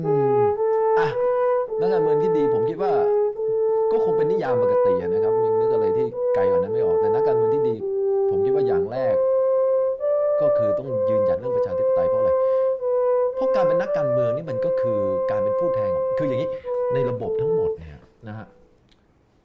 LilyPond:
\new Staff \with { instrumentName = "horn" } { \time 4/4 \tempo 4 = 108 gis'4 a'4 b'4 a'4~ | a'4 gis'4 a'2 | b'4 a'2 b'4 | a'2 g'2 |
c''2 d''4. c''8~ | c''8 b'8 c''2 b'4 | c''4 d''4 c''2~ | c''2 b'4 a'4 | }